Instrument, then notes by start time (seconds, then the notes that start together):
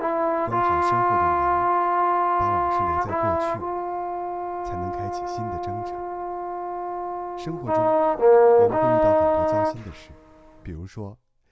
trombone
0.00 E4
0.51 F4
3.09 E4
3.59 F4
7.66 D#4
8.18 A#3
8.72 D#4